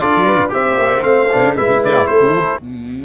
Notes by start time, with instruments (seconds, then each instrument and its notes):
0.00 tuba D4, trombone F4, horn A4, trumpet D5
0.25 horn B4
0.49 tuba C4, trombone G4, horn C5, trumpet E5
0.78 tuba A#3
1.01 tuba A3, trombone C4, trumpet F5
1.31 trombone D4
1.55 tuba G#3, trombone E4, horn B4, trumpet E5
1.84 trumpet D5
2.06 tuba A3, horn A4, trumpet C5